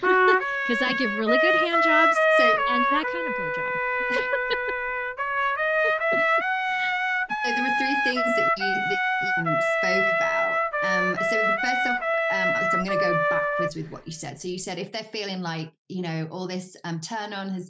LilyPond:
\new Staff \with { instrumentName = "trumpet" } { \time 4/4 \tempo 4 = 140 fis'4 cis''2 dis''4 | e''4 dis''4 cis''4 b'4~ | b'1 | cis''4 dis''4 e''4 fis''4~ |
fis''4 gis''2 e''4 | fis''2 e''2~ | e''4 d''4 e''4 fis''4 | e''2 d''2 | }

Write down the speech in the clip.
because I give really good hand jobs so, and that kind of blowjob. So there were three things that you that you um, spoke about. Um, so the first off, um, so I'm going to go backwards with what you said. So you said if they're feeling like you know all this um, turn on has